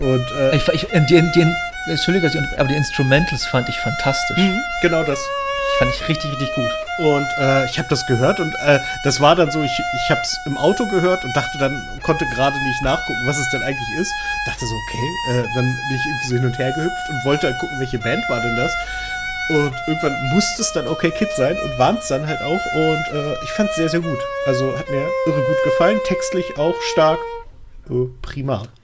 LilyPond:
\new Staff \with { instrumentName = "violin" } { \time 4/4 \tempo 4 = 70 dis''4 f''4 fis''4 gis''4 | f''2 cis''4 dis''4 | f''4 fis''2 f''4 | fis''2 gis''4 fis''4 |
gis''4 ais''4 gis''4 fis''4~ | fis''4 f''4 fis''4 f''4 | dis''2 f''4 dis''4 | cis''4 c''2 ais'4 | }